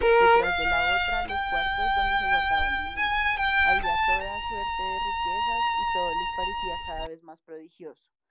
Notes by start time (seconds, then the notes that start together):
0.01 A#4
0.42 F5
1.28 G5
2.96 G#5
3.37 G5
3.82 A5
4.20 A#5